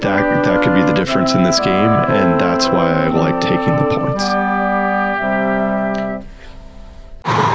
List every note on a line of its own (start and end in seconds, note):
0.00 1.04 B3
0.00 1.04 D4
0.00 0.52 G4
0.00 1.03 D5
0.52 1.03 F4
1.04 1.56 C4
1.04 3.12 E4
1.04 1.57 E5
1.56 2.07 G#3
1.56 2.07 B3
1.56 2.06 D5
2.06 2.59 A3
2.06 4.14 C4
2.06 3.10 C5
2.60 3.11 E3
3.11 3.62 F3
3.11 4.15 A4
3.11 5.16 D5
3.63 4.12 D3
4.12 5.16 G3
4.12 5.18 B3
4.12 6.22 G4
5.16 6.22 C3
5.16 6.22 G3
5.16 6.19 E5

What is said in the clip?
that that could be the difference in this game, and that's why I like taking the points.